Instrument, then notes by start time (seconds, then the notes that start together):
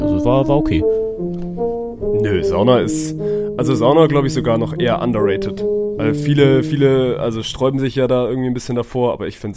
tuba
0.00 D4
0.40 D#4
0.79 A3
1.18 F3
1.57 A#3
2.01 G#3
2.39 G3
2.79 D#3
3.18 G#3
3.57 D#3
4.76 F3
5.17 G3
5.57 G#3
5.97 D3
6.39 D#3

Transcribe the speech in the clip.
Also es war, war okay. Nö, Sauna ist. Also Sauna, glaube ich, sogar noch eher underrated. Weil viele, viele, also sträuben sich ja da irgendwie ein bisschen davor, aber ich finde